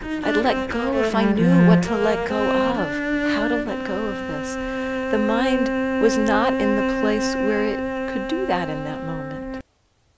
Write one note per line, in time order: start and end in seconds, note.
0.02 0.22 D#4
0.22 0.45 D4
0.46 0.69 C4
0.70 0.93 A#3
0.93 1.12 A3
1.12 1.35 G3
1.38 1.83 F3
1.83 2.29 A#3
2.29 2.75 C4
2.75 3.66 D4
3.67 9.61 C4